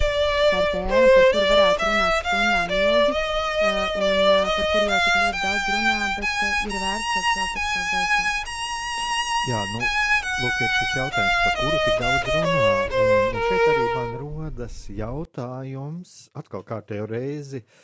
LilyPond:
\new Staff \with { instrumentName = "violin" } { \time 4/4 \tempo 4 = 135 d''2 c''4 d''4 | e''4 f''4 d''4 dis''4~ | dis''4 d''4 dis''4 f''4 | g''2 gis''4 ais''4~ |
ais''4 gis''2 ais''4~ | ais''2 gis''4 fis''4~ | fis''4 f''4 dis''4 f''8 dis''8 | cis''4 c''4 ais'2 | }